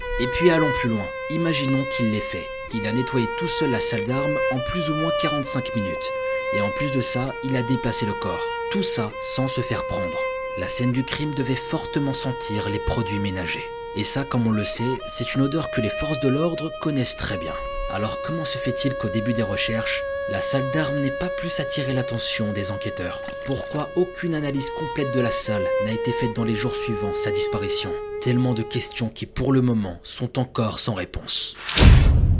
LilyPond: \new Staff \with { instrumentName = "violin" } { \time 4/4 \tempo 4 = 66 b'4 c''2 ais'4~ | ais'8 c''8 d''4 c''2 | ais'2 c''2 | ais'1 |
dis''16 ais'16 dis''2~ dis''8 cis''4~ | cis''1~ | cis''2. ais'8 cis''8 | c''8 ais'8 gis'2. | }